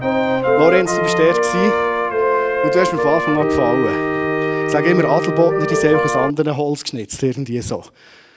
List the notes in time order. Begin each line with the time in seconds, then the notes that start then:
0.00 C4 D#4 C5 G5
0.41 A3 C4 F5
0.85 F3 F4 A4 D#5
1.26 A#3 A#4 D5
2.10 A3 C5
2.94 A#3 A#4 D5
3.38 D#3 G4 D#5
5.49 G3 D5
5.68 A3
5.90 A#3 F4
6.13 A4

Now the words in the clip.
Lorenz, du bist der gewesen. Und du hast mir von Anfang an gefallen. Ich sage immer, Adelbotner, die sind aus anderen Holz geschnitzt, irgendwie so.